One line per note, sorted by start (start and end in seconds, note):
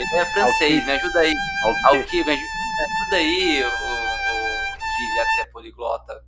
0.00 0.68 A5
0.70 2.06 G5
2.07 3.38 A5
3.38 4.75 G5
4.80 5.44 A5